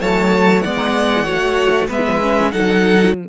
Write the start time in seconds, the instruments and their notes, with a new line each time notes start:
0.00 cello F#3, viola A3, violin C#5 A5
0.61 cello G#3, viola B3, violin D5 F#5
1.23 cello A3, viola F#4, violin C#5
1.88 cello G#3, viola B3, violin B4 E5
2.21 viola C#4
2.51 cello F#3, viola D#4, violin A4 F#5